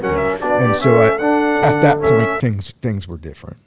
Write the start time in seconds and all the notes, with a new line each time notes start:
0.00 F#3 C#4 A#4 F#5
0.16 E5
0.40 B3 D4 F#4 D5
0.61 D4 G4
0.79 A3 C#4 A4 E5
1.18 D4 F#5
1.61 D3
1.99 A3 C#4 E5